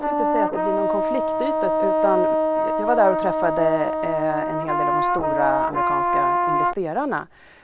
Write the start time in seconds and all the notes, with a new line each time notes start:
0.00 D4
0.54 D#4
4.67 F4
5.21 D#4
5.74 F4